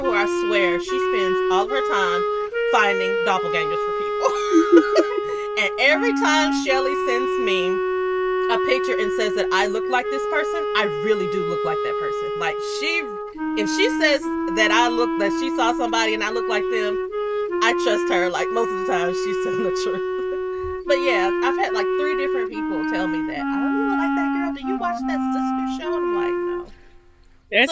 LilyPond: \new Staff \with { instrumentName = "clarinet" } { \time 4/4 \tempo 4 = 72 f'4 fis'4 gis'4 ais'4 | gis'2. cis'4 | fis'1 | gis'1 |
dis'4 e'2~ e'8 fis'8~ | fis'8 gis'8 f'4 fis'2~ | fis'4 f'4 fis'4 dis'4 | cis'4. c'16 ais16 c'4 f'4 | }